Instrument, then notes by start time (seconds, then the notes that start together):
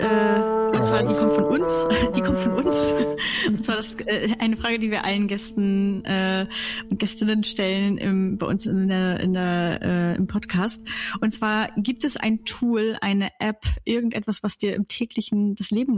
bassoon
0.00 A3
1.03 D3
1.58 E3
2.11 F#3
2.62 D3
3.14 A3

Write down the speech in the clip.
Äh, und zwar, die kommt von uns. Die kommt von uns. Und zwar das, äh, eine Frage, die wir allen Gästen äh, und Gästinnen stellen im, bei uns in der, in der, äh, im Podcast. Und zwar, gibt es ein Tool, eine App, irgendetwas, was dir im täglichen das Leben